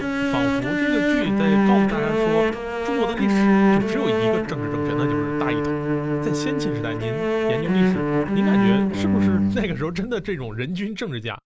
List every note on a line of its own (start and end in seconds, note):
0.00 0.62 C#4
0.62 1.25 D4
1.25 1.89 G3
1.90 2.53 A3
2.53 3.17 A#3
3.19 3.81 G3
3.81 4.44 A3
4.45 7.00 D3
7.00 7.64 A3
7.67 7.94 F#3
7.94 8.26 D3
8.27 8.90 G3
8.92 9.56 G2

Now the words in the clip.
仿佛这个剧在告诉大家说，中国的历史就只有一个政治正确，那就是大一统。在先秦时代，您研究历史，您感觉是不是那个时候真的这种人均政治家，